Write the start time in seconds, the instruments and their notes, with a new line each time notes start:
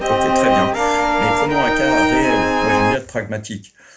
0.00 cello C4, saxophone C4, flute G4, violin D#5
0.73 cello A#3, saxophone D4, flute A#4, violin F5
1.48 cello D#4, saxophone D#4, violin G5
2.22 cello C4, flute G#4, violin G#5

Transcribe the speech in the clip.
Ok, très bien. Mais prenons un cas réel. Moi, j'aime bien être pragmatique.